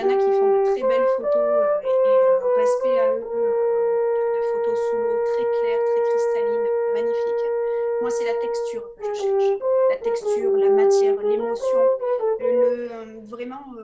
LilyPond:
\new Staff \with { instrumentName = "horn" } { \time 4/4 \tempo 4 = 150 g'2 c''4 d''4~ | d''8 c''4. b'4 c''4 | ais'1~ | ais'1~ |
ais'1~ | ais'2~ ais'8 gis'8 g'4 | c''4 ais'8 gis'8 g'2 | gis'8 ais'8 c''4 b'8 a'8 b'4 | }